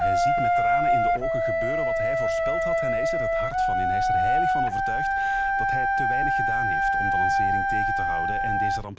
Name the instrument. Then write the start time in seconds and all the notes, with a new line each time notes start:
flute
0.00 F5
1.20 E5
3.51 F#5
4.70 G5